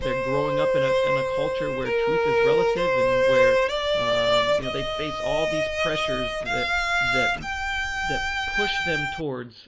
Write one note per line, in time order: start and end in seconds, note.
0.01 1.84 C5
1.84 2.76 A#4
2.76 3.68 C5
3.68 4.61 D5
4.62 6.44 D#5
6.44 7.37 F5
7.41 9.21 G5